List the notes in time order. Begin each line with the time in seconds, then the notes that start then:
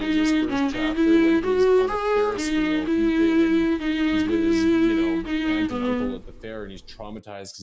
0.00 D#4
0.48 C#4
0.73 D#4
0.95 E4
1.42 F#4
1.88 G#4
2.36 D#4
2.86 E4
3.79 D#4
4.29 E4
5.25 D#4
5.69 B3